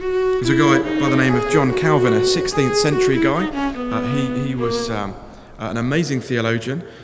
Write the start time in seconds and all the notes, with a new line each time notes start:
0.00 F#4
0.44 E4
0.84 D#4
1.29 G#4
1.68 F#4
2.52 G#4
2.91 F#4
3.14 E4
3.35 D#4
3.52 C#4
3.74 B3
4.59 A#3